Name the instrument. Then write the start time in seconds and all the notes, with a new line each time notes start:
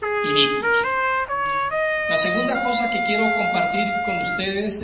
trumpet
0.01 G#4
0.62 A#4
0.83 C5
1.28 C#5
1.70 D#5
2.54 F5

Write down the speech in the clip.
inicuos. La segunda cosa que quiero compartir con ustedes